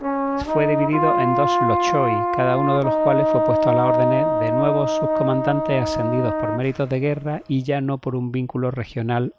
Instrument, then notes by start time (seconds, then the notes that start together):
trombone
0.00 C#4
0.46 D#4
0.92 F4
2.81 D#4